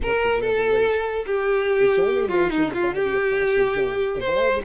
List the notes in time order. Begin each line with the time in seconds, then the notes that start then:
0.02 A#4
0.41 A4
1.26 G4
2.28 F4
2.50 D#4
2.73 F4
2.94 G4
4.19 C5